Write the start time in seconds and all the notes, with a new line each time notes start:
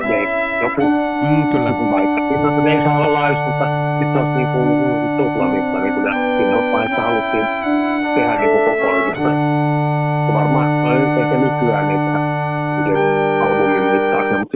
0.00 C#4 E4 A4 E5
0.79 D4 F#5
2.35 D3
4.61 D4
5.38 C4
6.11 B3 B4 G5
6.87 C#4 E4 A4
7.62 D4 F#5
8.01 D4
8.38 A3 E5
8.77 C#4
9.14 D3 D4 F#5
12.91 G3 A#4 G5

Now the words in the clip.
Days. Joku, mm, kyllä. vaikka Peace Out Days on ollut live, mutta sitten se olisi niin kuin tuplamittainen, kun ne, siinä vaiheessa haluttiin tehdä niin kuin kokoelmista. Ja varmaan no, ehkä nykyään ei tehdä yhden albumin mittaisia, mutta